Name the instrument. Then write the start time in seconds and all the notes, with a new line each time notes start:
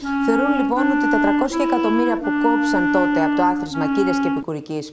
clarinet
0.00 C#4
0.73 D4
1.49 E4
2.20 D4
3.69 C#4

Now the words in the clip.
Θεωρούν λοιπόν ότι τα 300 εκατομμύρια που κόψαν τότε από το άθροισμα κύριε και επικουρικής